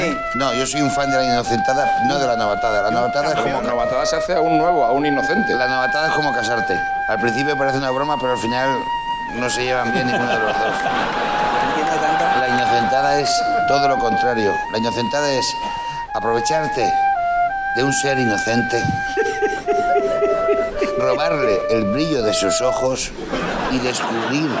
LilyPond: \new Staff \with { instrumentName = "flute" } { \time 4/4 \tempo 4 = 84 e''4 f''4 g''4 f''4~ | f''4 dis''4 f''4 g''4~ | g''2. ais''4~ | ais''4 gis''8 g''2 gis''8~ |
gis''8 g''2 f''4 g''8 | gis''8 ais''2 gis''4 g''8 | f''8 g''2. f''8 | e''4 d''2 e''4 | }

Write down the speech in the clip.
¿eh? Sí. No, yo soy un fan de la inocentada, no de la novatada. La novatada es Como como, novatada se hace a un nuevo, a un inocente. la novatada es como casarte. Al principio parece una broma, pero al final no se llevan bien ninguno de los dos. La inocentada es todo lo contrario. La inocentada es aprovecharte de un ser inocente, robarle el brillo de sus ojos y descubrir